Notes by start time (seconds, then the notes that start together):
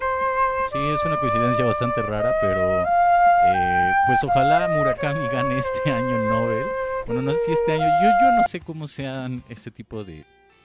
0.00 C5
0.71 D5
2.15 D#5
2.84 F5
3.53 G5
4.27 F5
4.59 D#5
4.97 C#5
5.63 C5
7.07 A#4
7.78 F5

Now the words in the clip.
Sí, es una coincidencia bastante rara, pero eh, pues ojalá Murakami gane este año el Nobel. Bueno, no sé si este año, yo, yo no sé cómo sean este tipo de